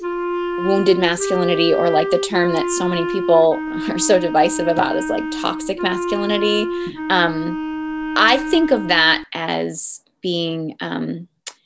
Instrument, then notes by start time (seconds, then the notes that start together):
clarinet
0.00 F4
1.16 G4
2.30 F4
3.47 D#4
5.75 F4
6.93 D#4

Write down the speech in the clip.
wounded masculinity or like the term that so many people are so divisive about is like toxic masculinity. Um i think of that as being um